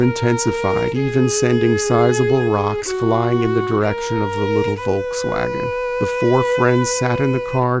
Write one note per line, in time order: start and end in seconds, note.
0.00 0.94 A#4
0.94 2.85 G#4
2.86 3.81 F#4
3.82 4.76 A#4
4.76 7.61 B4